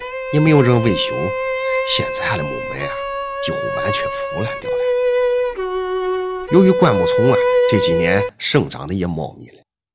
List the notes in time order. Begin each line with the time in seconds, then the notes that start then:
0.00 C5
2.78 C#5
4.63 B4
5.56 F#4
6.47 B4